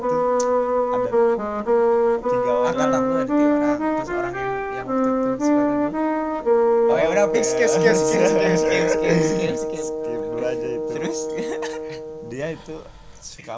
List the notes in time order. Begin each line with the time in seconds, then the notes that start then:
0.00 B3
1.11 A#3
1.37 G#3
1.65 A#3
2.22 B3
2.73 C4
3.27 D4
3.78 D#4
4.06 F4
4.32 G4
4.86 C4
5.38 D4
5.91 D#4
6.44 A#3
7.00 D#3